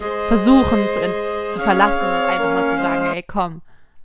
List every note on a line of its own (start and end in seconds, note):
0.00 1.57 G#3
0.00 2.35 G#4
0.00 1.59 C5
0.00 1.56 D#5
1.56 1.96 C#4
1.56 2.77 C#5
1.56 3.14 F5
1.98 2.37 C4
2.37 2.77 A#3
2.37 3.14 C#4
2.77 3.14 G#3
2.77 3.14 C5